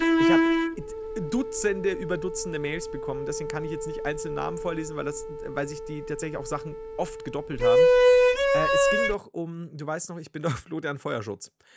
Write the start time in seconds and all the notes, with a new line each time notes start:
0.00 E4
0.75 A4
7.60 B4
8.35 C#5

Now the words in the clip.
Ich habe Dutzende über Dutzende Mails bekommen. Deswegen kann ich jetzt nicht einzelne Namen vorlesen, weil das, weil sich die tatsächlich auch Sachen oft gedoppelt haben. Äh, es ging doch um, du weißt noch, ich bin doch Florian Feuerschutz.